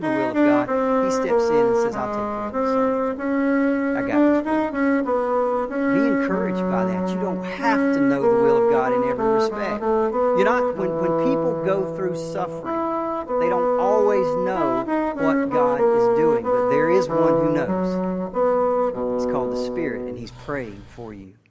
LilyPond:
\new Staff \with { instrumentName = "bassoon" } { \time 4/4 \tempo 4 = 95 dis'8 d'8 c'4 ais4 gis4 | c'4 cis'4. d'8 dis'8 cis'8 | b4 cis'4 fis2 | cis'4 ais4 b8 a8 gis8 a8 |
b4 e2. | e'4 b2 e'8 dis'8 | cis'8 b8 ais4 b4 e4 | fis4 b4 b,2 | }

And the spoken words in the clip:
the will of God. He steps in and says, I'll take care of this, son. I got this for you. Be encouraged by that. You don't have to know the will of God in every respect. You're not, when, when people go through suffering, they don't always know what God is doing, but there is one who knows. He's called the Spirit, and He's praying for you.